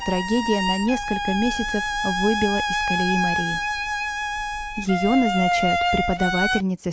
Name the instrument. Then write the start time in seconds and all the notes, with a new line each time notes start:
violin
0.00 A#5
0.88 G#5
4.88 F5
6.18 F#5